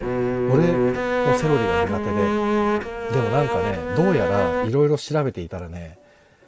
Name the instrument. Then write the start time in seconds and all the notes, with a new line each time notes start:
cello
0.02 B2
0.94 B3
1.40 A#3
1.87 G#3
2.82 A#3
3.74 B3